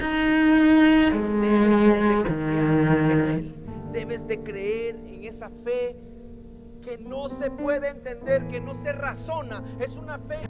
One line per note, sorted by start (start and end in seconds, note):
0.00 1.11 D#4
1.11 2.24 G#3
2.28 3.37 D#3
3.37 10.45 A#3